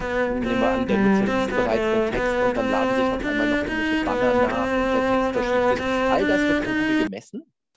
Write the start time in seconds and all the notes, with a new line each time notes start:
0.00 B3
0.44 C4
0.87 G3
1.26 C4
1.50 B3
1.69 A3
2.15 B3
2.55 C4
3.22 D4
3.67 D#4
4.06 B3
4.51 C4
5.34 B3
5.78 C4
6.19 D4
6.65 D#4